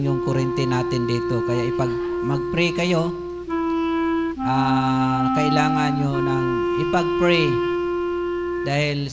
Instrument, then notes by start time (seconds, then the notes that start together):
clarinet
0.00 F4
3.47 E4
4.35 C4
6.10 F4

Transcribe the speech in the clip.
yung kurente natin dito. Kaya ipag mag-pray kayo, ah kailangan nyo ng ipag-pray dahil